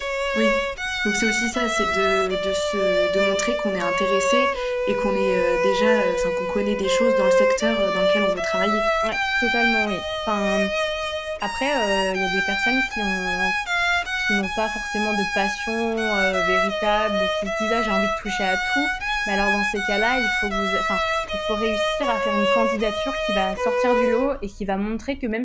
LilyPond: \new Staff \with { instrumentName = "violin" } { \time 4/4 \tempo 4 = 79 cis''4 fis''4 e''4 d''4~ | d''4 cis''4 b'2~ | b'4 c''4 d''4 e''4 | g''4 dis''2 ais''4 |
g''4 gis''4 f''8 fis''8 gis''4~ | gis''4 fis''8 e''8 dis''4 e''4 | fis''4 gis''4 fis''4 e''4 | dis''4 cis''4 dis''4 b'4 | }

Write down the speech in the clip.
Oui. Donc c'est aussi ça, c'est de de se de montrer qu'on est intéressé et qu'on est déjà, enfin qu'on connaît des choses dans le secteur dans lequel on veut travailler. Ouais, totalement, oui. Enfin après, il y a des personnes qui ont qui n'ont pas forcément de passion euh, véritable ou qui se disent ah j'ai envie de toucher à tout. Mais alors dans ces cas-là il faut que vous enfin il faut réussir à faire une candidature qui va sortir du lot et qui va montrer que même